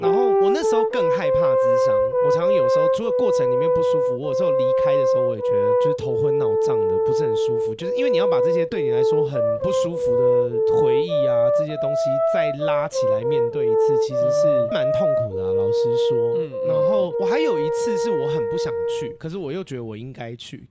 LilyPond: \new Staff \with { instrumentName = "horn" } { \time 4/4 \tempo 4 = 100 g'4 a'8 b'8 c''4. b'8 | c''4 b'2 c''4~ | c''4 b'4 a'2~ | a'4 b'4. a'4 d''8 |
c''8 b'4 a'4 d''4 e''8~ | e''4 d''8 c''8 ais'8 a'4 d''8~ | d''8 dis''4 ais'2 c''8~ | c''8 ais'2.~ ais'8 | }